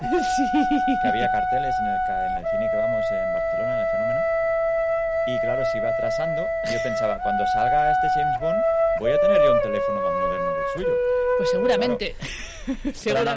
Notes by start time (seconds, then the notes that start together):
0.00 F#5
2.42 E5
7.17 F#5
8.39 E5
9.03 D5
9.59 C#5
10.81 B4